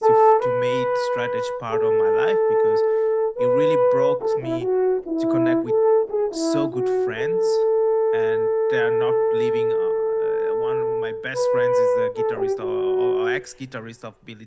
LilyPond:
\new Staff \with { instrumentName = "horn" } { \time 4/4 \tempo 4 = 143 a'4 b'2. | a'1 | b'2 a'8 e'8 fis'4 | e'4. a'4 gis'8 e'4 |
fis'4 a'2.~ | a'1~ | a'2. b'4~ | b'4 a'8 g'8 fis'2 | }